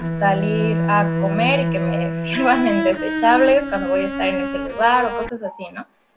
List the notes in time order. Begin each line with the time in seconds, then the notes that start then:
0.00 E3
2.35 E4
2.95 D#4
3.53 C#4
4.70 A#3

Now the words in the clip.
salir a comer y que me sirvan en desechables cuando voy a estar en ese lugar o cosas así, ¿no?